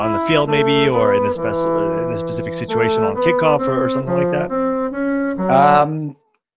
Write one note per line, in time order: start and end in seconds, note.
0.00 0.45 E4
0.46 0.90 A3
0.90 1.35 B3
1.35 2.67 E3
2.67 3.12 A3
3.14 3.57 B3
3.57 4.02 C4
4.06 4.48 F3
4.48 4.91 C4
4.91 5.36 C#4
5.37 5.82 F#3